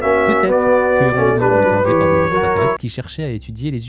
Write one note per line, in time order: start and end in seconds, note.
0.00 0.48 A#3
0.00 0.46 C#4
0.00 1.38 F#4
0.00 0.47 E5
0.46 1.15 B3
0.46 1.17 B3
0.46 1.40 D5
1.15 1.40 A3
1.15 1.38 C#4
1.40 1.63 G3
1.40 1.84 D4
1.40 1.85 B4
1.40 2.30 B4
1.64 1.86 F#3
1.84 2.30 E3
1.84 2.30 G4
1.84 2.77 C#5
2.30 2.76 F#3
2.30 2.56 F#4
2.30 2.76 A#4
2.56 2.77 E4